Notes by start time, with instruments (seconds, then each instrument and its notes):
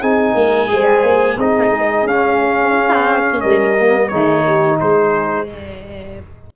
0.00 tuba C4, trombone D#4, horn G#4, trumpet G#5
0.34 tuba A#3, horn A#4
0.67 tuba G#3, trombone G#4, horn C5
1.02 tuba A#3
1.36 tuba C4, trombone D#4, horn G#4, trumpet D#5
1.71 tuba G#3
2.03 tuba C#4, trombone C#4, trumpet F5
3.40 tuba G3, horn A#4, trumpet D#5
3.79 trombone A#3
4.08 tuba D#3, trombone D#4, horn G#4, trumpet C#5
4.46 horn G4
4.80 tuba G#3, horn G#4, trumpet C5